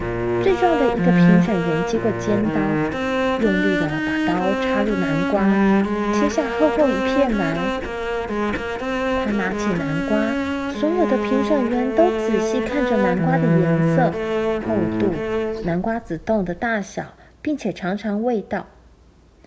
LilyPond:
\new Staff \with { instrumentName = "cello" } { \time 4/4 \tempo 4 = 123 ais,4 ais4 f4 ais4 | ais,4 dis4 c'4 d'4 | dis'4 c'4 cis'4 g4 | gis4 ais4 c'4 cis'8 c'8 |
ais4 gis8 ais8 c'4 ais8 gis8 | cis'2 gis2 | a2 b4 e4~ | e4 a4 a,4 a4 | }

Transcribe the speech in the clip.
最壮的一个评审员接过尖刀，用力的把刀插入南瓜，切下厚厚一片来。他拿起南瓜，所有的评审员都仔细看着南瓜的颜色、厚度、南瓜子洞的大小，并且尝尝味道。